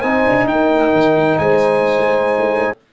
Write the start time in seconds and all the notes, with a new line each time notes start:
0.00 C4 D#4 C5 G#5
0.26 D4
0.47 D#4 A#4 G5
0.93 D#3
1.38 G#3 C5 G#5